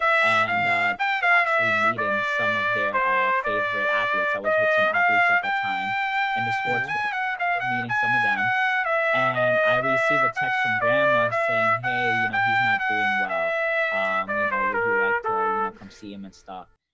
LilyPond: \new Staff \with { instrumentName = "trumpet" } { \time 4/4 \tempo 4 = 122 e''4 f''4 g''8 f''8 e''4 | d''2 c''4 d''4~ | d''4 dis''4 f''4 g''4~ | g''2 gis''8 fis''8 f''8 fis''8 |
gis''4 fis''4 e''4 dis''4 | e''4 fis''4 d''4 e''4 | fis''4 g''4 fis''4 e''4~ | e''4 d''8 c''8 ais'4 a'4 | }